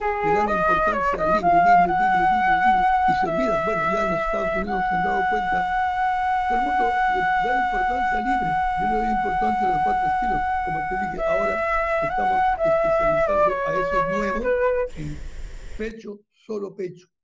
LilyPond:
\new Staff \with { instrumentName = "flute" } { \time 4/4 \tempo 4 = 129 gis'4 dis''4 cis''8 dis''8 f''4 | fis''2. e''4~ | e''2 fis''2~ | fis''1~ |
fis''1~ | fis''1 | e''2 fis''4 e''4~ | e''8 d''8 cis''2 b'4 | }